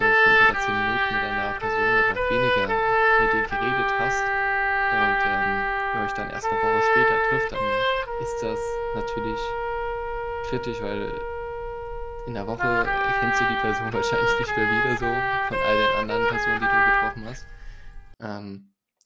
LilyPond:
\new Staff \with { instrumentName = "oboe" } { \time 4/4 \tempo 4 = 112 a'4 g'2 a'4 | b'4 a'4. g'4.~ | g'1 | a'2 c''4 ais'4~ |
ais'1~ | ais'2.~ ais'8 f'8 | g'2 ais'4 gis'4 | g'4 c''4 ais'8 gis'8 g'4 | }